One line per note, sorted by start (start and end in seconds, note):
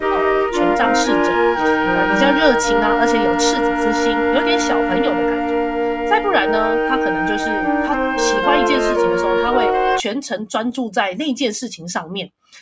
0.00 0.52 D#4
0.00 0.50 G4
0.00 7.90 A#4
0.00 0.52 D#5
0.50 0.78 D4
0.50 0.77 F4
0.57 1.04 F5
0.78 1.04 C4
0.78 1.06 D#4
1.04 1.32 D4
1.04 1.56 F4
1.04 1.55 G#5
1.32 1.58 A#3
1.55 1.84 D#3
1.55 2.61 D#4
1.55 2.61 G5
1.84 2.08 F3
2.08 2.34 G3
2.36 2.63 D#3
2.62 6.29 A#3
2.62 6.32 D4
2.62 6.30 F5
6.29 7.34 D#3
6.29 8.42 D#4
6.29 8.42 G5
7.37 7.62 D#4
7.62 7.88 D4
7.89 8.15 C4
7.89 8.95 C5
8.15 8.41 A#3
8.41 8.94 A3
8.41 9.47 F4
8.41 8.68 F5
8.69 8.94 D#5
8.94 9.45 A#3
8.94 9.72 A#4
8.94 9.47 C#5
9.45 9.98 D#3
9.45 10.00 F#4
9.45 10.00 F#5
9.72 9.99 C5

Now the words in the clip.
呃，权杖侍者，呃，比较热情啊，而且有赤子之心，有点小朋友的感觉。再不然呢，他可能就是他喜欢一件事情的时候，他会全程专注在那件事情上面。